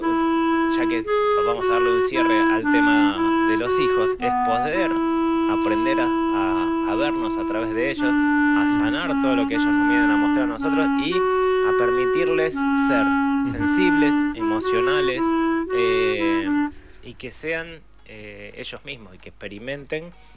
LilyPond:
\new Staff \with { instrumentName = "clarinet" } { \time 4/4 \tempo 4 = 115 e'2 gis'4 fis'4 | e'4 d'4 e'4 fis'4 | b4 e'2.~ | e'2.~ e'16 d'8.~ |
d'4~ d'16 cis'4 d'4.~ d'16~ | d'16 cis'4 fis'2~ fis'8. | cis'2 d'4. e'8 | fis'4 e'4 fis'4 e'8 d'8 | }